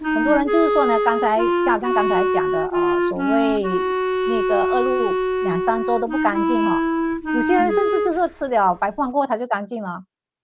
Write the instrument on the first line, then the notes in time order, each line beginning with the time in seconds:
clarinet
0.00 D#4
0.44 G#4
1.35 F4
1.80 F#4
2.69 F4
3.14 C#4
3.61 F#4
6.07 D#4
6.30 E4
7.21 D#4
7.65 G#4